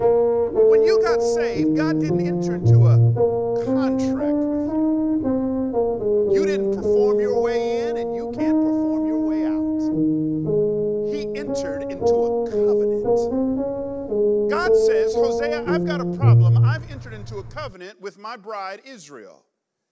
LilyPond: \new Staff \with { instrumentName = "tuba" } { \time 4/4 \tempo 4 = 115 ais4 a4 ais4 dis4 | f4 ais,4 ais4 c'4 | d'4 dis'4 c'4 ais8 gis8 | g4 gis4 ais2 |
dis'2. dis4 | gis2 cis'4 ais4 | gis4 ais8 c'8 cis'4 gis4 | a4 ais4 f4 ais,4 | }